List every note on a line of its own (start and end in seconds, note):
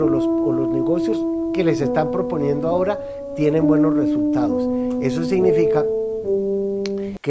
0.00 1.79 E4
1.81 2.67 B3
2.67 3.57 C#4
3.59 4.47 D4
4.47 5.36 B3
5.40 6.23 A3
6.23 7.13 G3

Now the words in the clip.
o los, negocios que les están proponiendo ahora tienen buenos resultados. Eso significa que